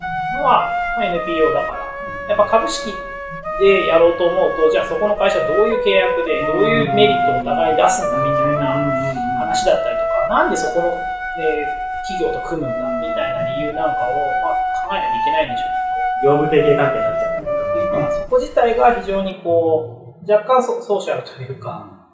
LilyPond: \new Staff \with { instrumentName = "flute" } { \time 4/4 \tempo 4 = 105 fis''4 f''4 dis''4 cis''4~ | cis''2 dis''4 cis''4~ | cis''4 dis''4 b'4 dis''4 | f''4 fis''4 d''4 e''4 |
fis''4 e''4 fis''2~ | fis''2 e''2 | fis''2 a''4 fis''4~ | fis''4 e''4. d''4. | }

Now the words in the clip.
うのは、まあ、NPO だから。やっぱ株式でやろうと思うと、じゃあそこの会社どういう契約で、どういうメリットをお互い出すんだみたいな話だったりとか、なんでそこの、ね、企業と組むんだみたいな理由なんかを、まあ、考えなきゃいけないんでしょうけど。業務提携関係になっちゃうっていうか、そこ自体が非常にこう、若干ソソーシャルというか、